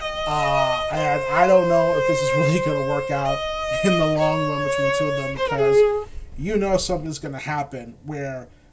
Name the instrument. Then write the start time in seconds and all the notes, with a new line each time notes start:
violin
0.00 D#5
0.95 C5
3.25 D#5
4.19 C#5
5.37 C5
5.47 A#4
5.57 G#4